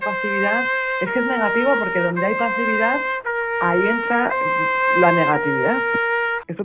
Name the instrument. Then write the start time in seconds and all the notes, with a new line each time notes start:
trumpet
0.01 C5
1.06 A#4
2.15 C5
3.24 A#4
4.29 C5
5.33 A#4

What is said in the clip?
pasividad, es que es negativa porque donde hay pasividad, ahí entra la negatividad. Esto